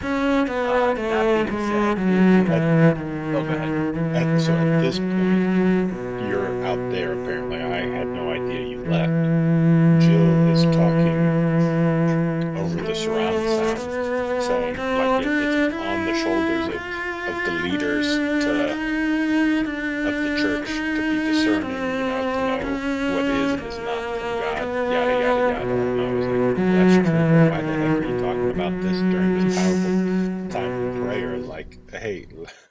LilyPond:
\new Staff \with { instrumentName = "cello" } { \time 4/4 \tempo 4 = 61 cis'8 b8 a8 gis8 fis8 e8 dis4 | e4 fis4 b,2~ | b,4 e2.~ | e4 a4 b4 c'8 d'8 |
e'4 f'4 d'4 dis'4 | d'4 dis'4 c'4 cis'4 | ais4 b4 b,4 fis8 e8 | dis8 b,8 fis2 b,4 | }